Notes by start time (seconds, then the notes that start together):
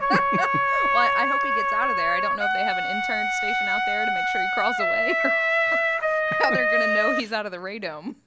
0.00 C#5
2.39 F#5
4.79 E5
6.01 D#5